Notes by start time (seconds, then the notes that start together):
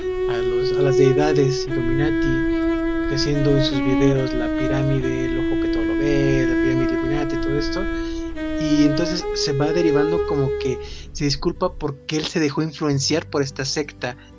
0.00 F#4
1.69 E4
3.33 D#4
3.72 C#4
4.16 D#4
5.01 E4
8.34 D#4
9.19 G#4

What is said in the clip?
a los a las deidades Illuminati haciendo en sus videos la pirámide, el ojo que todo lo ve, la pirámide Illuminati, todo esto. Y entonces se va derivando como que se disculpa porque él se dejó influenciar por esta secta